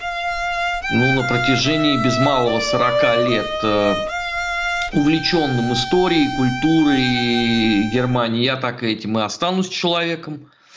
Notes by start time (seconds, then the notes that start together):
0.00 F5
0.82 G5
1.19 F5
1.64 E5
2.45 D5
3.27 D#5
4.08 F5
4.91 G5